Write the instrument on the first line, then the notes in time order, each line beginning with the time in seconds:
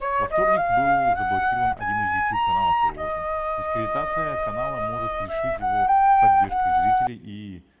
flute
0.00 C#5
0.30 D#5
0.56 F5
1.15 F#5
1.79 G#5
2.32 A#5
2.96 D#5
5.28 E5
5.60 F#5
5.87 G5
6.49 F#5